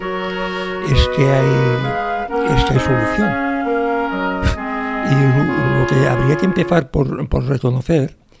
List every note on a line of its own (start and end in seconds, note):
0.00 0.90 F#3
0.00 1.80 F#4
0.00 0.89 A#4
0.00 0.90 C#5
0.90 1.36 B3
0.90 2.28 B4
0.90 1.82 D#5
1.37 1.79 A#3
1.79 2.24 G#3
1.79 2.26 G#4
1.79 2.28 F5
2.27 2.73 A#3
2.27 2.72 C#4
2.27 2.73 A#4
2.27 2.73 F#5
2.73 3.18 C4
2.73 3.17 D#4
2.73 3.64 G#4
2.73 3.18 D#5
3.17 4.53 C#4
3.17 3.63 C#4
3.17 4.09 F5
3.63 4.09 A#3
3.63 4.55 A#4
4.09 4.55 F#3
4.09 5.46 D#5
4.55 5.45 G#3
4.55 5.45 C4
4.55 6.80 G#4
5.45 6.80 C#3
5.45 6.80 F4
5.45 6.80 C#5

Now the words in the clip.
es que hay, es que hay solución. y lo, lo que habría que empezar por, por reconocer